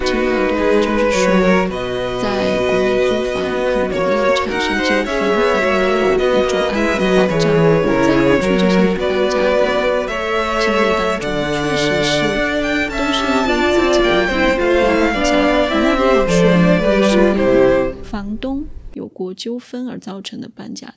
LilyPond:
<<
  \new Staff \with { instrumentName = "violin" } { \time 4/4 \tempo 4 = 107 b'2 cis''4 dis''4~ | dis''2. cis''4 | fis''4 e''2 dis''4 | e''8 dis''8 cis''2. |
d''2 e''2 | fis''2~ fis''8 g''8 a''4~ | a''4 g''4 f''2 | e''4 d''2 c''4 | }
  \new Staff \with { instrumentName = "violin" } { \time 4/4 fis'4 gis'8 b'4 ais'8 b'4~ | b'2. cis''4 | ais'8 c''8 cis''2 b'4~ | b'2 ais'8 gis'8 ais'4 |
b'2 cis''2 | d''2. e''4 | d''4. c''4. d''4~ | d''8 c''4. b'4 g'4 | }
  \new Staff \with { instrumentName = "viola" } { \time 4/4 dis'2 fis'2~ | fis'1~ | fis'4 gis'4 fis'2 | e'8 fis'8 gis'4 e'4 fis'4~ |
fis'2 a'2~ | a'2.~ a'8 g'8 | f'4. e'8 f'8 e'8 d'4 | e'8 g'8 a'8 d'8 g'8 f'8 e'4 | }
  \new Staff \with { instrumentName = "cello" } { \time 4/4 b8 ais8 gis4 fis4 b,4~ | b,2 b4 ais4 | dis'4 cis'8 b8 ais4 b8 ais8 | gis8 fis8 e4 cis4 fis4 |
b2 a2 | d2 d'4 cis'4 | d'8 c'8 ais8 c'8 a4 b4 | c'4 f4 g4 c4 | }
>>